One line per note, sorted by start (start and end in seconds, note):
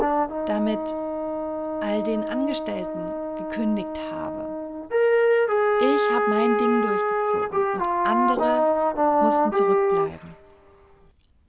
0.00 0.28 D4
0.28 4.90 D#4
4.90 5.48 A#4
5.48 7.49 G#4
7.52 7.79 G4
7.79 8.37 F4
8.38 8.95 D#4
8.95 9.51 D4
9.51 10.09 G4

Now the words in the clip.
damit all den Angestellten gekündigt habe. Ich habe mein Ding durchgezogen und andere mussten zurückbleiben.